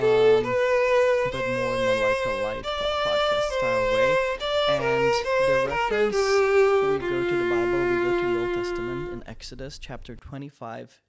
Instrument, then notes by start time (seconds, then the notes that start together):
violin
0.00 A4
0.43 B4
1.31 C5
2.63 D5
3.50 C5
4.40 D5
4.79 A#4
5.24 C5
5.69 A#4
5.90 G#4
6.12 G4
7.00 F4